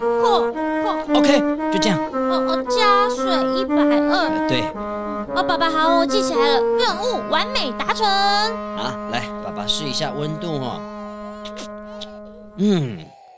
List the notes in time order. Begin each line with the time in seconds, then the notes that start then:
0.00 A#3
0.53 D#4
1.06 D4
1.57 D#4
2.11 C4
2.65 B3
3.16 C4
3.67 D4
4.20 D#4
4.74 G#3
5.26 C#3
5.81 C#4
6.07 C4
6.32 A#3
6.87 G#3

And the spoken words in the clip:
口口。OK，就这样。哦哦，加水一百二。对。哦，爸爸好，我记起来了，任务完美达成。啊，来，爸爸试一下温度哦。嗯，